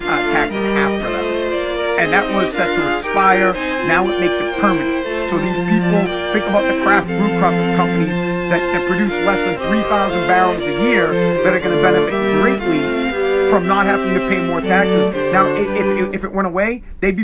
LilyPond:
<<
  \new Staff \with { instrumentName = "violin" } { \time 4/4 \tempo 4 = 119 f''4 dis''2 d''4 | dis''4 f''4 g''4 gis''4 | g''2 a''2 | g''2 f''2 |
a''2 f''4 dis''4 | f''8 dis''8 d''4 c''4 d''4 | e''4 f''2 e''4~ | e''4 d''4 c''4 b'4 | }
  \new Staff \with { instrumentName = "violin" } { \time 4/4 f'4 ais'4 c''4. ais'8 | gis'8 g'8 f'4 ais'4 c''4 | d''4 c''2~ c''8 d''16 e''16 | d''4 c''8 g'8 a'2 |
c''2 ais'4 c''4~ | c''4 ais'4 a'8 g'8 f'4 | g'4 f'4 g'2~ | g'4 a'4 g'8 fis'8 g'4 | }
  \new Staff \with { instrumentName = "viola" } { \time 4/4 d'4 g'4 f'2 | dis'4 ais'8 gis'8 g'8 f'8 dis'8 f'8~ | f'4 e'4 f'2~ | f'4 e'4 c'2 |
f'2. g'4 | f'2. a4 | ais4 c'4 g4 c'4~ | c'4. a8 d'2 | }
  \new Staff \with { instrumentName = "cello" } { \time 4/4 ais8 a8 g4 a4 ais4 | c'4 d'4 dis'8 d'8 c'4 | ais2 a8 g8 f4 | ais4 c'4 f2~ |
f4 f'4 d'4 c'8 ais8 | a4 ais4 f8 dis8 d4 | g4 a4 b4 c'4~ | c'4 fis4 d4 g4 | }
>>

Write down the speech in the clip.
uh, tax in half for them, and that was set to expire. Now it makes it permanent. So these people think about the craft brew companies that, that produce less than 3,000 barrels a year that are going to benefit greatly from not having to pay more taxes. Now, if, if it went away, they'd be